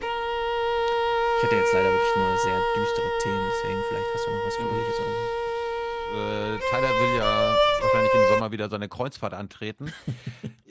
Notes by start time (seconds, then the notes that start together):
0.01 A#4
6.60 C5
7.22 D5
7.80 C5